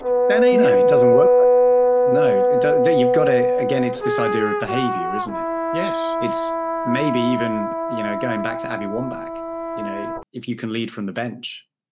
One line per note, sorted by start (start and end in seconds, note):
0.00 3.99 B3
4.00 4.64 G#4
4.67 5.27 F#4
5.27 10.22 E4